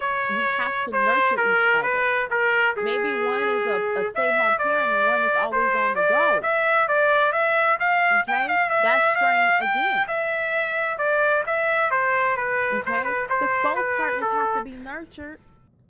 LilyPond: \new Staff \with { instrumentName = "trumpet" } { \time 4/4 \tempo 4 = 131 cis''2 c''4 ais'4 | b'4 ais'4 gis'2~ | gis'4 e''4 d''2 | c''4 d''4 e''4 d''4 |
e''4 f''4 g''8 f''8 e''4 | f''4 g''4 e''2 | d''4 e''4 c''4 b'4 | c''8 b'8 c''4 b'4 a'4 | }